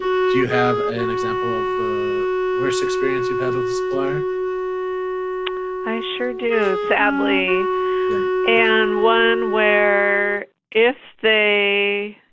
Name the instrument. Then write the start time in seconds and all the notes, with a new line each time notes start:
clarinet
0.00 F#4
0.47 G#4
0.94 F#4
6.48 G#4
6.98 C#4
7.44 F#4